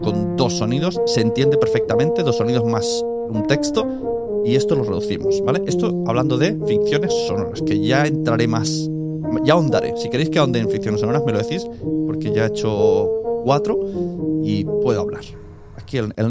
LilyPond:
\new Staff \with { instrumentName = "tuba" } { \time 4/4 \tempo 4 = 127 f2 ais4 a4 | ais2. dis'8 d'8 | c'8 ais8 gis2 g4 | f4 dis4 gis4 ais4 |
dis2.~ dis8 dis'8~ | dis'8 ais4 dis8 f8 g8 gis8 ais8~ | ais4 dis4 gis4 a4 | ais8 gis8 g8 f8 dis4 gis4 | }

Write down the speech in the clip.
con dos sonidos se entiende perfectamente, dos sonidos más un texto, y esto lo reducimos, ¿vale? Esto hablando de ficciones sonoras, que ya entraré más, ya ahondaré. Si queréis que ahonde en ficciones sonoras, me lo decís, porque ya he hecho y puedo hablar. Aquí el, el